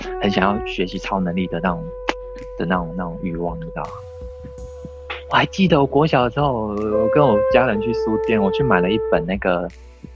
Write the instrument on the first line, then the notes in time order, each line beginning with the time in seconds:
horn
0.04 F#4
0.76 B4
6.90 C5
7.71 A4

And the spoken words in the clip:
很想要学习超能力的那种的那种那种欲望，你知道吗？我还记得我国小的时候，我跟我家人去书店，我去买了一本那个